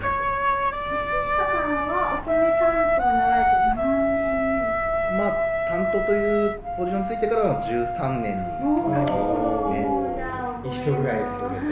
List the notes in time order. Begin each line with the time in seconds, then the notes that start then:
0.01 C#5
0.71 D5
2.26 E5
2.99 F#5
3.76 E5
6.57 F5